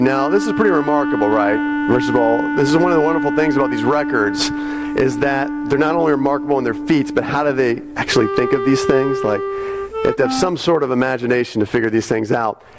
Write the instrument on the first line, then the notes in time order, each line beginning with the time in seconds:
clarinet
0.00 D4
8.10 G4
9.90 A4
10.17 C4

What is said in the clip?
Now, this is pretty remarkable, right? First of all, this is one of the wonderful things about these records is that they're not only remarkable in their feats, but how do they actually think of these things? Like, they have to have some sort of imagination to figure these things out.